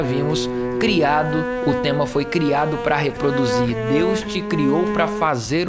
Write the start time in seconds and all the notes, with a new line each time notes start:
0.00 B2
1.07 B3
2.11 A#3
3.16 B3
3.69 A3
4.23 G#3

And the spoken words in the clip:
vimos criado, o tema foi criado para reproduzir. Deus te criou para fazer